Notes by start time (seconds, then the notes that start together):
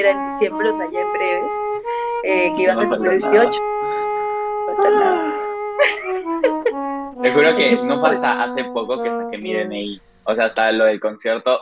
0.00 C#4
0.47 D#4
0.91 G#4
1.82 A#4
2.24 D#4
2.72 F4
2.96 F#4
3.18 G#4
6.00 F#4
6.21 E4
6.41 D#4
6.67 C#4
7.13 B3
8.91 A#3
9.37 F#3